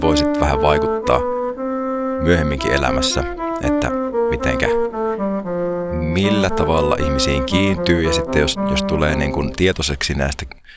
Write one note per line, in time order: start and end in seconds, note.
0.00 0.49 D4
0.49 1.01 A3
1.01 1.53 B3
1.56 2.57 C4
2.57 2.83 E4
2.84 3.09 C4
3.09 3.35 F4
3.37 3.62 E4
3.62 3.86 D4
3.86 4.11 C4
4.11 4.37 A#3
4.38 4.63 C4
4.63 4.89 A#3
4.91 5.17 A3
5.17 5.42 G3
5.43 6.21 F3
6.21 6.47 G3
6.47 6.70 A3
6.70 6.96 B3
6.97 7.49 C4
7.49 7.74 G3
7.74 8.00 F3
8.02 8.24 E3
8.24 8.50 C3
8.55 9.02 G3
9.02 9.54 C3